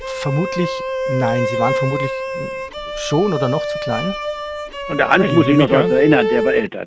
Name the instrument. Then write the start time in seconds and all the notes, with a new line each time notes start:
violin
0.00 C5
2.72 D5
4.72 C#5
5.66 A4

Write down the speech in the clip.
Vermutlich nein. Sie waren vermutlich schon oder noch zu klein? Und der Hans muss sich noch was erinnern, der war älter.